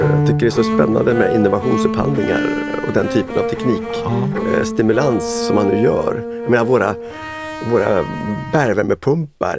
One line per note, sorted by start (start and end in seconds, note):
0.00 0.53 D3
0.55 1.09 A3
1.10 1.61 B3
1.61 2.16 A3
2.16 2.98 D4
3.00 3.27 C4
3.28 3.55 A#3
3.56 3.82 A3
3.82 4.08 A#3
4.08 4.35 G3
4.38 4.92 A3
4.92 7.10 A#3
7.10 8.74 D#4